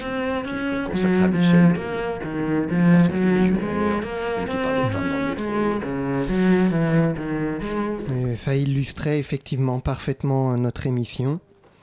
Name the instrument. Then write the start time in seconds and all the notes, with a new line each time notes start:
cello
0.00 C4
0.44 C#4
0.92 F#3
1.32 F3
1.75 A#3
2.24 D#3
2.69 F3
3.10 F#3
3.61 G#3
4.02 A#3
4.47 C4
4.92 C#4
5.36 G#3
5.83 C#3
6.27 F#3
6.70 E3
7.16 D#3
7.60 G#3